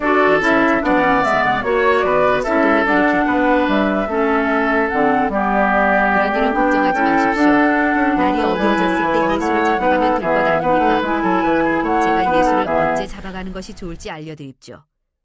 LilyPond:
<<
  \new Staff \with { instrumentName = "flute" } { \time 4/4 \tempo 4 = 147 d''4 e''4 fis''4 e''8 fis''8 | cis''4 d''4 e''4 fis''4~ | fis''4 e''2. | fis''4 d''2. |
g''2 fis''2~ | fis''4 gis''2 fis''4~ | fis''4 e''4 fis''4 gis''4~ | gis''4 fis''2 e''4 | }
  \new Staff \with { instrumentName = "oboe" } { \time 4/4 a'2 d''2 | cis''4 b'4 a'2 | b'2 a'2~ | a'4 g'2.~ |
g'4 a'2. | b'2~ b'8 cis''16 dis''16 cis''4 | b'8 a'8 gis'4 b'4. a'8 | b'8 gis'8 cis''4 b'8 a'8 gis'4 | }
  \new Staff \with { instrumentName = "clarinet" } { \time 4/4 fis'4 e'4 d'8 cis'8 b4 | fis'2 e'4 d'4~ | d'2 cis'2 | c'4 b2~ b8 c'8 |
d'4 e'4 d'2~ | d'4 e'2. | dis'4 b4 dis'4 e'4~ | e'2 dis'4 b4 | }
  \new Staff \with { instrumentName = "bassoon" } { \time 4/4 d'4 cis'4 b4 gis4 | ais4 b4 cis'4 d'4 | b4 g4 a2 | d4 g2~ g8 a8 |
b4 cis'4 d'4. cis'8 | b8 a8 g8 fis8 e4 a4 | b4 e4 b8 a8 gis8 fis8 | e4 a4 b4 e4 | }
>>